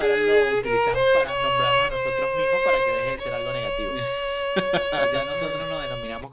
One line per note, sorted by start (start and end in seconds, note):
0.00 0.63 G#4
0.63 0.93 A#4
0.93 1.25 C5
1.27 1.90 C#5
1.90 3.17 C5
3.18 6.21 C#5